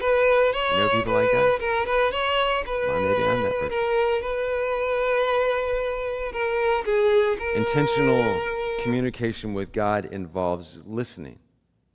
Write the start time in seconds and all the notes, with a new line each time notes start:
0.00 B4
0.52 C#5
1.06 B4
1.59 A#4
1.86 B4
2.11 C#5
2.66 B4
3.69 A#4
4.22 B4
6.32 A#4
6.84 G#4
7.39 A#4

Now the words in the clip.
You know people like that? Maybe I'm that person. Intentional communication with God involves listening.